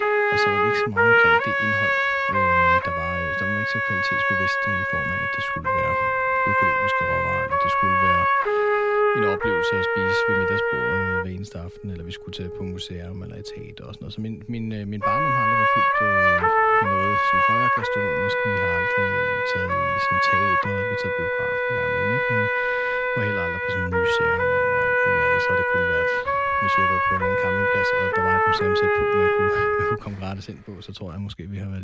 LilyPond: \new Staff \with { instrumentName = "trumpet" } { \time 4/4 \tempo 4 = 64 gis'4 ais'8 cis''4 c''8 cis''4~ | cis''2 c''2 | cis''4 gis'4 ais'2 | gis'1 |
cis''4 d''8 a'8 cis''4 b'4~ | b'4 cis''4 b'2~ | b'4. ais'8 b'2 | cis''4 b'4 a'8 gis'4. | }